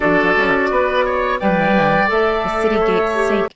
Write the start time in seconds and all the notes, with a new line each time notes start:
0.00 D4 F#4 A4 D5
0.37 C#4
0.70 B3 B4
1.05 C#5
1.39 G3 B4 D5 G5
2.07 A3 A4 E5
2.80 C#5
3.14 G4